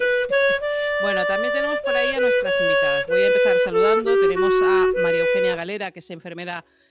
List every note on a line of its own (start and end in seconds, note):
0.00 0.30 B4
0.30 0.60 C#5
0.60 1.84 D5
1.84 2.15 C#5
2.15 2.44 B4
2.44 3.06 C#5
3.08 3.70 B4
3.71 4.02 A4
4.04 4.33 G4
4.33 4.93 F#4
4.93 5.55 B4